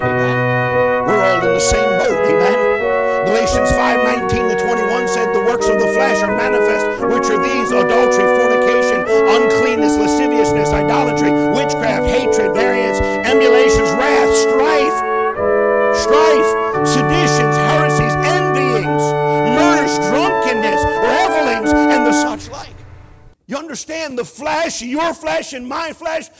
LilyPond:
<<
  \new Staff \with { instrumentName = "trumpet" } { \time 4/4 \tempo 4 = 86 dis''4. e''8 fis''4 e''4~ | e''4 dis''4 cis''2 | dis''4 b'4 cis''4 d''4~ | d''4 e''4 fis''2~ |
fis''2 e''2~ | e''4 cis''4 d''4 cis''4 | d''2. fis''4~ | fis''4 a''4. g''8 fis''4 | }
  \new Staff \with { instrumentName = "horn" } { \time 4/4 b'2 cis''4 b'4 | cis''4. b'8 ais'2~ | ais'4 gis'4 fis'2~ | fis'4 a'2.~ |
a'4 b'2 a'4~ | a'2 b'4 a'4~ | a'2 fis'4 a'4~ | a'1 | }
  \new Staff \with { instrumentName = "trombone" } { \time 4/4 fis'2. gis'4 | fis'1 | dis'2 cis'4 b4~ | b4 cis'4 d'2~ |
d'2. cis'4~ | cis'4 fis'4 e'2 | fis'2. d'4~ | d'4 e'8 d'8 e'4 d'4 | }
  \new Staff \with { instrumentName = "tuba" } { \time 4/4 b,4 b4 ais4 gis4 | ais4 b4 fis2 | g4 gis4 ais4 b4~ | b4 a4 d'4 d4 |
d'8 cis'8 b8 a8 g4 a4~ | a2 gis4 a4 | d1 | d'4 cis'2 d'4 | }
>>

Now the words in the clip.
Amen? We're all in the same boat. Amen? Galatians 5 19 to 21 said, The works of the flesh are manifest, which are these adultery, fornication, uncleanness, lasciviousness, idolatry, witchcraft, hatred, variance, emulations, wrath, strife, strife, seditions, heresies, envyings, murders, drunkenness, revelings, and the such like. You understand the flesh, your flesh and my flesh?